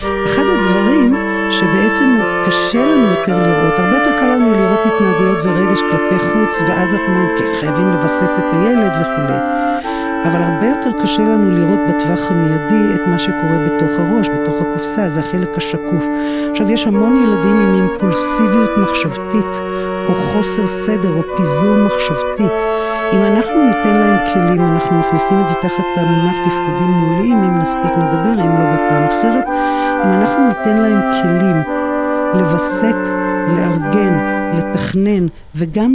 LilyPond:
<<
  \new Staff \with { instrumentName = "flute" } { \time 4/4 \tempo 4 = 55 d''4 cis''4 d''8 e''8 f''4 | e''8 d''4. c''4 d''4 | e''8 f''8 g''4 fis''2~ | fis''1~ |
fis''8 d''4 cis''2 d''8~ | d''8 e''4 f''4 g''4 a''8~ | a''4 g''4 f''4 g''8 f''8 | e''4 d''4 c''4 b'4 | }
  \new Staff \with { instrumentName = "oboe" } { \time 4/4 ais'4 a'4. cis''8 d''4 | cis''4 a'2 g'4~ | g'4 a'2.~ | a'2.~ a'8 cis''8~ |
cis''8 b'4 ais'2 b'8~ | b'8 cis''4 d''4 c''4.~ | c''4. ais'8 a'4 g'4~ | g'2 a'4 g'4 | }
  \new Staff \with { instrumentName = "clarinet" } { \time 4/4 g'8 f'8 e'4 f'8 g'8 a'4~ | a'4 f'4 e'4 d'4 | c'8 d'8 e'4 d'2~ | d'2.~ d'8 cis'8~ |
cis'8 d'8 e'8 fis'2~ fis'8~ | fis'8 a'2 g'4 f'8~ | f'4 e'4 f'4 d'4 | c'4 d'2. | }
  \new Staff \with { instrumentName = "bassoon" } { \time 4/4 g2 f8 e8 d8 d'8 | a4 d'4 a4 b4 | c'4 cis'4 d'2 | d2~ d8 d'4 ais8~ |
ais8 b4 fis2 b8~ | b8 a4 d'4 e'4 f'8 | f4 c'4 d'4 b4 | c'4 b4 fis4 g4 | }
>>